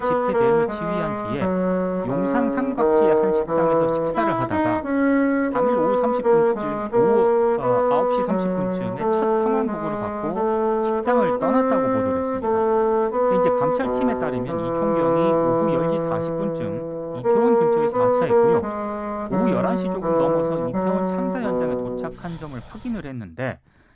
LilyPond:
\new Staff \with { instrumentName = "bassoon" } { \time 4/4 \tempo 4 = 87 b8 ais8 gis4 fis4 cis4 | dis4 e4 e'8 dis'8 cis'4 | b4 ais8 gis8 ais4 b4 | fis4 a4 gis4 a4 |
b8 c'4. a4 b4 | b,4 e2.~ | e4 ais4 b8 ais8 gis4 | fis4 e4 fis4 b,4 | }